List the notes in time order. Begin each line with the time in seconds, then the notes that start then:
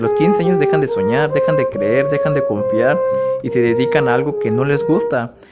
0.02 G#4
0.42 G4
0.87 A#4
1.29 C5
1.72 C#5
2.55 C5
3.44 A#4
4.29 G#4
4.71 A#4